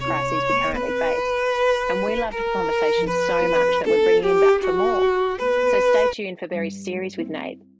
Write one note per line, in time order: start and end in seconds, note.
0.00 0.74 C#5
0.74 2.28 B4
2.31 3.07 A#4
3.07 3.84 B4
3.85 4.22 A4
4.22 4.61 G4
4.62 5.38 F#4
5.38 6.13 B4